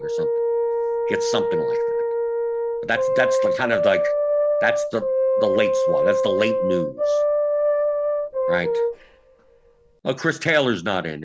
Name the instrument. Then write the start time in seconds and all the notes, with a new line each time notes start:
horn
0.00 A#4
2.93 C5
3.62 D5
4.98 C5
6.97 D5
8.32 C5
8.62 A#4